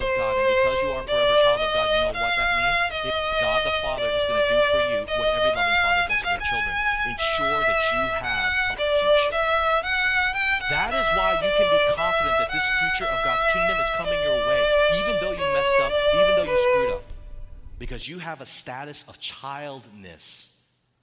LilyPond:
\new Staff \with { instrumentName = "violin" } { \time 4/4 \tempo 4 = 113 c''2 d''4 dis''4 | f''4. dis''2 d''8~ | d''4. dis''4 f''4 gis''16 f''16 | gis''4. e''2 fis''8~ |
fis''8 d''4 e''4 fis''4 g''8 | fis''8 e''4 d''4 e''4 fis''8~ | fis''8 e''2 d''4.~ | d''4 cis''4 d''4 b'4 | }